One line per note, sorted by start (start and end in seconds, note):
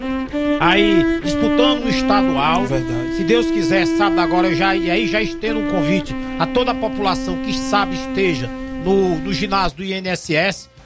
0.00 0.27 C4
0.32 0.61 D4
0.61 1.21 E4
1.22 1.80 D4
1.80 2.41 C4
2.44 2.69 B3
2.69 5.42 E4
5.45 6.06 D4
6.06 9.69 C4